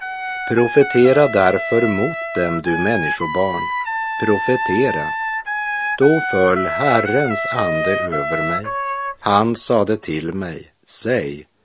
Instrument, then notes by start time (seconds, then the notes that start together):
trumpet
0.00 F#5
0.55 G#5
0.81 F#5
1.04 E5
2.64 G#5
3.19 B5
3.85 A5
5.44 G#5
6.00 F#5
6.54 E5
7.05 F#5
7.29 E5
7.56 D#5
8.10 E5
8.64 C#5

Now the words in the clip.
Profetera därför mot dem, du människobarn, profetera. Då föll Herrens ande över mig. Han sade till mig, Säg,